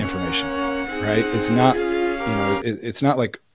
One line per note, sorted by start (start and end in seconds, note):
0.00 0.86 A#3
0.00 0.87 C#4
0.00 0.87 C#5
0.00 1.77 F#5
0.86 1.73 C4
0.86 1.72 D#4
0.86 2.19 G#4
1.72 2.62 C#4
1.72 2.15 F4
1.72 2.62 F5
2.18 2.61 G4
2.18 2.62 A#4